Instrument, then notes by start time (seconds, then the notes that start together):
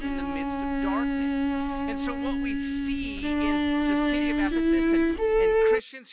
viola
0.00 C#4
3.22 D4
4.51 E4
5.18 A4